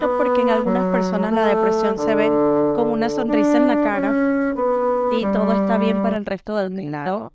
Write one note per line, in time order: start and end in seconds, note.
0.00 0.65 B3
0.65 1.29 F#3
1.29 1.94 A3
1.96 3.26 D3
3.26 3.91 D4
3.91 4.55 C#4
4.55 5.20 B3
5.21 6.16 G3